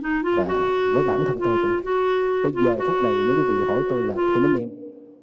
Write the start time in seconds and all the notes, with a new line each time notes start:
0.00 D#4
0.22 F4
0.45 F#4
1.37 F4
1.82 F#4
2.53 F4
2.76 F#4
4.13 F4